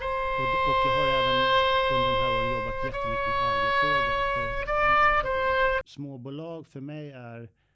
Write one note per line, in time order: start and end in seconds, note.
0.00 2.91 C5
2.92 4.66 C#5
4.66 5.23 D5
5.23 5.81 C5